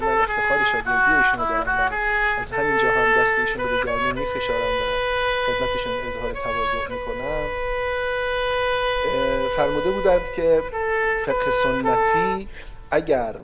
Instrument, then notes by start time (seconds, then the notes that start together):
oboe
0.00 A4
0.28 G#4
0.85 F#4
1.37 E4
1.65 F#4
1.90 G#4
2.51 A4
3.58 B4
3.86 C#5
4.16 B4
6.34 C#5
6.89 B4
10.72 A4
11.28 B4
11.83 A4